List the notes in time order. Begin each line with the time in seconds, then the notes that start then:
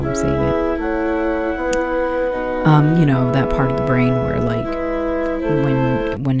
0.00 C#4 E4 G#4 E5
0.37 B3
0.77 A3 C#5 F#5
1.56 B3 B4
2.31 B2 D#4
2.69 F#4
3.10 E3 B3 G#4 E5
4.63 G#3 E4 B4
5.38 A3 A4 C5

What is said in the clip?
I'm seeing it. Um, you know, that part of the brain where like when when